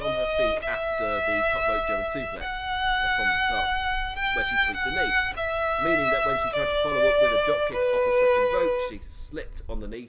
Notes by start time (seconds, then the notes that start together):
0.00 D#5
0.61 E5
2.39 F#5
4.16 G5
4.73 F#5
5.36 E5
6.53 D5
7.72 B4